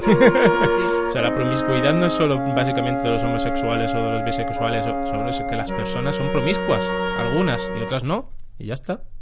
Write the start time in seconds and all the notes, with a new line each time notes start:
0.00 A#3 F4 A#4 C#5
1.14 C4 D#4 G#4 D#5
2.29 C#4 F5
4.54 C#3
5.67 F#3 A#4 C#5